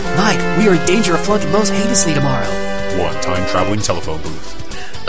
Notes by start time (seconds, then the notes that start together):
0.00 F3 A4 C5 F5
0.62 G#4
1.24 G3 G4 D5
1.87 B4
3.11 C4 C5 D#5
3.44 D4